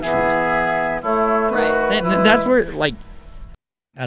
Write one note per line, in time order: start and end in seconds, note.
0.00 1.02 E3
0.00 1.03 B3
0.00 1.02 G#4
0.00 1.00 E5
1.02 1.52 A3
1.02 2.04 A3
1.02 1.52 E4
1.02 1.48 C#5
1.48 2.02 D#3
1.48 2.02 F#4
1.48 2.48 B4
2.02 2.52 E3
2.02 2.55 G#3
2.02 2.52 E4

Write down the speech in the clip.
truth. Right. And that's where like I